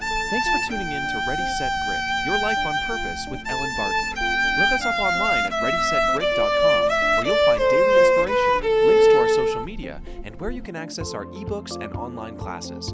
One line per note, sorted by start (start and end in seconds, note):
0.00 0.69 A5
0.70 3.44 G5
3.44 4.13 A5
4.15 4.81 G5
4.81 5.50 F5
5.50 6.19 E5
6.20 6.89 D5
6.89 7.24 E5
7.24 7.57 D5
7.57 8.26 C5
8.27 8.61 B4
8.61 9.65 A4